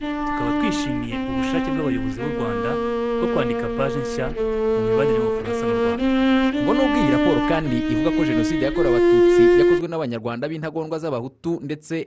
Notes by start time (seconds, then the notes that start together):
0.00 D4
1.09 C4
2.18 A#3
4.36 A3
5.45 A#3
5.98 C4
6.53 D4
7.66 D#4
8.74 F4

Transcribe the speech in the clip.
Tukaba twishimiye ubushake bw'abayobozi b'u rwanda bwo kwandika paje nshya mu mibanire y'ubufaransa n'u rwanda. Ngo nubwo iyi raporo kandi ivuga ko jenoside yakorewe abatutsi yakozwe n'abanyarwanda b'intagondwa z'abahutu ndetse